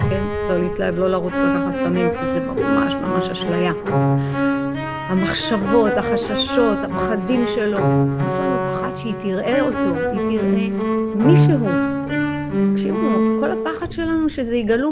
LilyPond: \new Staff \with { instrumentName = "double bass" } { \time 4/4 \tempo 4 = 139 gis2. cis'4 | c'8 ais8 c'4 cis'4 fis4 | gis4 cis4 cis'4 dis'4 | e'8 dis'8 cis'8 b8 ais8 c'8 cis'4 |
fis4 gis4 cis4 fis4~ | fis2 d'8 cis'8 b8 a8 | g4 a4 d4 cis'4 | d'4 g4 a2 | }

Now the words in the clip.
כן? לא להתלהב, לא לרוץ לקחת סמים, כי זה ממש ממש אשליה. המחשבות, החששות, הפחדים שלו, כל הזמן הוא פחד שהיא תראה אותו, היא תראה מישהו. תקשיבו, כל הפחד שלנו שזה יגלו